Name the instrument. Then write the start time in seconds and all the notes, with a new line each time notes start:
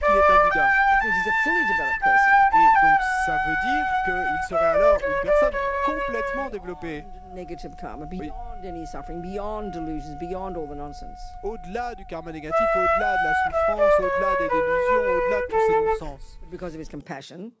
flute
0.01 D5
0.50 G5
1.00 A5
2.01 G5
2.51 A5
2.75 G5
2.98 F#5
4.51 E5
4.73 D5
5.00 C#5
5.26 D5
5.51 C#5
6.50 F#5
12.49 E5
12.99 F#5
13.51 E5
13.77 D5
14.01 C#5
14.48 B4
15.51 A4